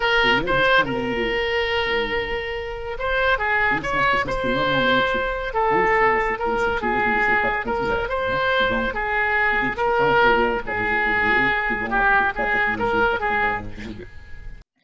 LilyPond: \new Staff \with { instrumentName = "oboe" } { \time 4/4 \tempo 4 = 141 ais'4 c''4 ais'2~ | ais'2. c''4 | gis'4 cis''4 c''2~ | c''4 a'2 ais'4 |
gis'2 ais'4 c''4~ | c''4 gis'2 ais'4~ | ais'4 gis'2. | g'4 gis'4 ais'4 gis'4 | }